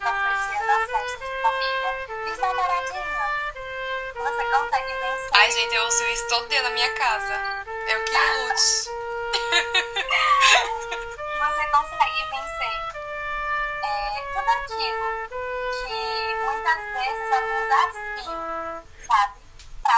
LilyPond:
\new Staff \with { instrumentName = "oboe" } { \time 4/4 \tempo 4 = 102 g'4 a'8 b'8 c''4. a'8 | b'8 c''8 d''4 c''4 ais'4 | c''4 ais'2 a'4 | g'4 a'2 ais'4~ |
ais'4 c''4 ais'4 d''4 | dis''4 e''4 d''2 | cis''4 a'4 b'4 a'4~ | a'8 gis'8 a'4. gis'8 e'4 | }